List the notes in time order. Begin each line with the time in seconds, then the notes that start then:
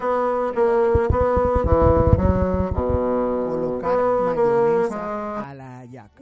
0.00 B3
0.55 A#3
1.10 B3
1.64 E3
2.16 F#3
2.73 B2
3.82 B3
4.35 A#3
4.89 G#3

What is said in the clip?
Redoble. colocar mayonesa a la hallaca.